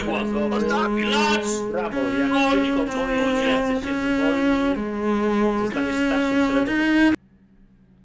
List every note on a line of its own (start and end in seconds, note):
0.01 1.91 G#3
1.91 2.87 C#4
2.87 3.82 C4
3.84 4.75 C#4
4.75 5.71 G#3
5.73 6.67 C#4
6.67 7.14 D#4